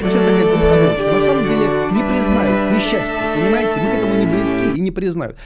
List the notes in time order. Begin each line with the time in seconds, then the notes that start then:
0.00 F#3 A3 A4 D5
0.47 E3
0.95 D3 D4 G4
1.43 F#4
1.88 G3 B4 E5
2.84 A3 A4
3.80 A2 C#4
4.29 G4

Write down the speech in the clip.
То есть это такая двухходовочка. На самом деле не признают, к несчастью, понимаете? Мы к этому не близки и не признают.